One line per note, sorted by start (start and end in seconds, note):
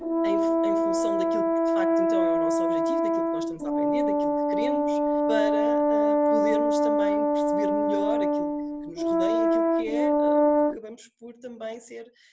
0.00 3.58 E4
3.60 8.96 D4
8.96 9.85 E4
9.86 10.75 D4